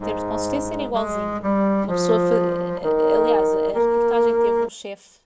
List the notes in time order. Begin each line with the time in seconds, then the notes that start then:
0.00 G#2
0.93 G#3
1.42 G3
1.87 F3
2.81 D#3
3.73 A#3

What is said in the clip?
termos de consistência era igualzinho. Uma pessoa, eh, eh, aliás, a reportagem teve um chefe,